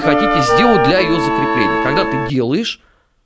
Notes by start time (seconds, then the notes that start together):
0.00 D4 A4 D5 F5
0.44 A#3 A#4 G5
0.94 A3 E4 C#5 A5